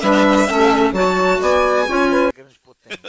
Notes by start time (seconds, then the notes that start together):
0.00 G3 D4 B4 E5
0.47 A3 C#4 A4
0.92 F#3 F#4 C#5 A5
1.40 B3 D5 G#5
1.86 C#4 F4 C#5
2.10 B4